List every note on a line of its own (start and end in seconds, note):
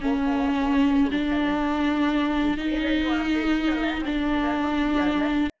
0.00 1.10 C#4
1.10 2.57 D4
2.57 4.03 D#4
4.05 5.50 D4